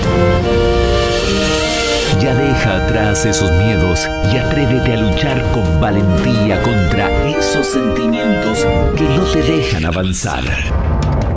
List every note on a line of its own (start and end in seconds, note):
0.00 0.41 F3
0.00 1.23 F4
0.00 0.41 A4
0.00 0.42 C5
0.41 0.80 A#3
0.41 6.49 A#4
0.41 1.23 D5
0.80 1.21 G#3
1.23 1.44 G3
1.23 1.84 D#4
1.23 1.61 D#5
1.45 1.64 D#3
1.61 2.04 A#3
1.61 2.00 F5
1.84 2.02 D4
2.00 5.88 D#3
2.00 6.89 D#4
2.00 6.06 G5
5.88 6.09 F3
6.08 6.49 G3
6.08 6.49 D#5
6.49 6.92 G#3
6.49 6.90 C5
6.49 7.30 F5
6.89 7.30 A#3
6.89 7.70 D4
6.89 7.10 A#4
7.12 7.32 G#4
7.30 7.71 B3
7.30 8.13 G4
7.30 7.71 G5
7.71 8.12 C4
7.71 8.53 D#4
7.71 8.11 D#5
8.12 8.53 G#3
8.12 8.53 C5
8.12 8.93 F5
8.53 8.94 A#3
8.53 8.92 D4
8.53 8.73 A#4
8.76 8.96 G#4
8.92 9.75 D#3
8.92 9.73 A#3
8.92 9.78 G4
8.92 9.74 D#5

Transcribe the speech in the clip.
Ya deja atrás esos miedos y atrévete a luchar con valentía contra esos sentimientos que no te dejan avanzar.